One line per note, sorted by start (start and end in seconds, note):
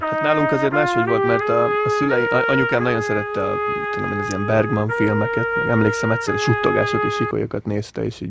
0.01 0.71 D#4
0.72 1.07 F4
1.07 1.39 G4
1.39 2.08 G#4
2.08 2.78 A#4
2.79 4.88 G#4
4.88 6.26 A#4
6.26 7.31 G#4